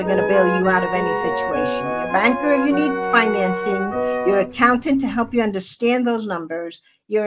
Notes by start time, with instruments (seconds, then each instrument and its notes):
0.00 tuba G#3, trombone D#4, horn B4, trumpet G#5
0.32 trombone F4
0.62 tuba F#3, trombone F#4, horn A#4, trumpet A#5
0.92 tuba G#3, horn B4
1.21 tuba A#3, horn C#5
1.52 tuba B3, trumpet G#5
1.82 horn D#5
2.09 tuba C#4, trombone F4, horn C#5
2.40 horn B4
2.68 tuba F#3, trombone F#4, horn A#4, trumpet F#5
3.90 tuba B3, horn B4, trumpet D#5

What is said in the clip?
are going to bail you out of any situation. Your banker, if you need financing, your accountant to help you understand those numbers, your